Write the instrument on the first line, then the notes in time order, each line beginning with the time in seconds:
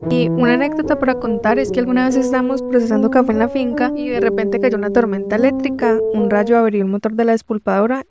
tuba
0.02 E3
0.43 E4
0.63 D#4
0.85 C#4
1.04 B3
1.24 A#3
1.43 G#3
1.66 F#3
2.09 B3
2.90 C4
3.32 C#4
3.71 D4
4.14 G3
5.36 C4
5.79 A3
6.17 A#3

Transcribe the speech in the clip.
Y una anécdota para contar es que alguna vez estábamos procesando café en la finca y de repente cayó una tormenta eléctrica, un rayo abrió el motor de la despulpadora